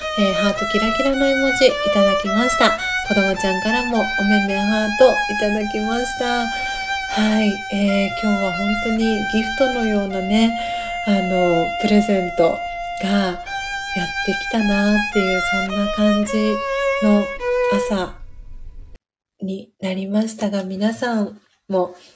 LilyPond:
\new Staff \with { instrumentName = "violin" } { \time 4/4 \tempo 4 = 107 dis''4 e''4 fis''4 d''4 | e''4 fis''8 g''8 a''4 g''4 | gis''2 g''2~ | g''2 f''2 |
g''2 f''2~ | f''1 | g''2 gis''4 f''4 | dis''4 cis''2 b'4 | }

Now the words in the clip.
えー、ハートキラキラの絵文字いただきました。子供ちゃんからもおめめハートいただきました。はい、えー、今日は本当にギフトのようなね、あの、プレゼントがやってきたなっていう、そんな感じの朝になりましたが、皆さんも